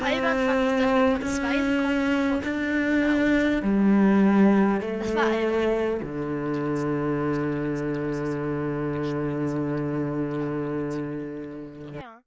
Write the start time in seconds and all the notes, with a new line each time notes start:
0.00 C4
1.21 C#4
2.43 D4
3.62 G3
4.80 A3
6.02 D3